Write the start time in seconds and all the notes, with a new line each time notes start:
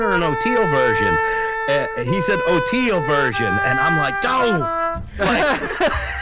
0.00 A#4
0.21 A4
2.06 B4
2.92 A4
3.32 G4
4.37 F4
4.58 E4